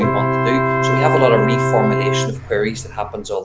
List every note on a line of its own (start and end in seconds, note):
0.00 2.33 C3
0.00 2.32 E4
0.00 2.34 G4
0.00 2.31 C5